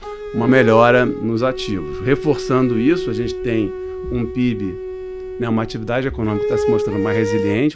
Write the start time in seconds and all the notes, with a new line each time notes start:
0.02 G#4
1.33 F#4
6.24 G#4
6.91 A#4